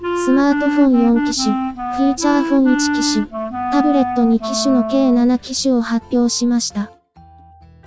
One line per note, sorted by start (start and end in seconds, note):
0.00 0.44 F4
0.46 0.89 D4
0.89 1.11 C4
1.11 1.33 D4
1.34 1.74 C4
1.74 2.17 B3
2.17 2.61 E4
2.61 3.27 D4
3.29 3.50 A3
3.50 4.38 B3
4.38 5.26 A3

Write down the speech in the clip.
スマートフォン4機種、フィーチャーフォン1機種、タブレット2機種の計7機種を発表しました。